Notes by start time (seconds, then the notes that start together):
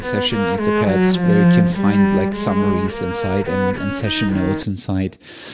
0.02 B3
0.30 A#3
0.58 G#3
0.87 F#3
1.14 F3
1.75 G3
2.32 G#3
2.89 A#3
3.45 B3
3.77 C#4
4.03 D#4
4.33 D#3